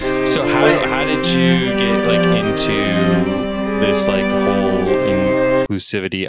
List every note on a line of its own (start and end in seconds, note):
0.00 0.40 C3
0.00 0.41 D#4
0.00 0.41 G4
0.00 1.60 C5
0.40 0.80 D3
0.40 0.81 D4
0.40 0.79 F4
0.79 1.23 D#3
0.79 1.62 C4
0.79 3.63 G4
1.23 1.62 F3
1.62 2.03 G3
1.62 2.44 B3
1.62 2.41 D5
2.03 2.42 F3
2.41 2.83 D#3
2.41 4.06 C4
2.41 3.22 D#5
2.85 3.24 F3
3.24 4.86 G3
3.24 4.86 D5
3.65 4.05 G#4
4.06 4.86 B3
4.06 5.66 G4
4.86 5.66 C3
4.86 5.66 D#4
4.86 5.66 C5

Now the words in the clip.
So how But- how did you get like into this like whole inclusivity